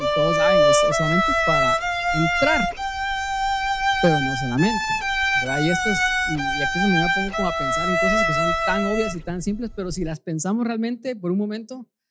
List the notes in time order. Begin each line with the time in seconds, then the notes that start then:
0.00 D5
0.91 E5
1.80 F5
2.76 G5
4.57 A5
5.01 G5
5.46 F#5
6.38 G5
7.32 E5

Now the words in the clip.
Y todos saben, es solamente para entrar, pero no solamente. ¿Verdad? Y, estas, y, aquí es donde me pongo como a pensar en cosas que son tan obvias y tan simples, pero si las pensamos realmente por un momento,